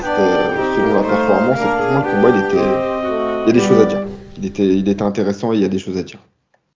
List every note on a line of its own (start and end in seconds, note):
0.00 0.50 B3
0.00 0.51 D4
0.00 0.55 D5
0.00 1.01 G5
0.52 0.78 C4
0.52 1.52 D#4
0.52 1.02 G4
0.78 1.02 A#3
1.02 1.53 A3
1.02 1.52 C5
1.02 2.04 F5
1.54 2.03 A#3
1.54 2.53 D4
1.54 1.77 A#4
1.77 2.02 G#4
2.02 2.53 B3
2.02 3.02 G4
2.02 2.53 G5
2.53 3.03 C4
2.53 3.53 C4
2.53 3.53 D#5
3.02 3.52 A3
3.02 3.52 F#4
3.52 4.03 G3
3.52 4.02 B3
3.52 4.03 G4
3.52 4.06 D5